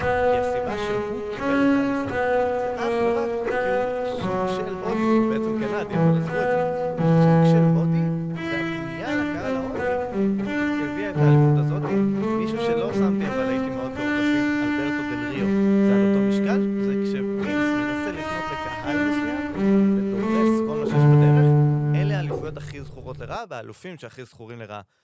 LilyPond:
\new Staff \with { instrumentName = "double bass" } { \time 4/4 \tempo 4 = 86 b4 gis4 cis'4 b4 | ais4 b4 fis4 a4 | gis8 e8 b4 e2 | e'4 d'8 c'8 b8 g8 d'4 |
d4 g8 a8 ais8 g8 c'4 | d'2 g2~ | g4 d'4 dis'4 d'4 | g4 a4 d2 | }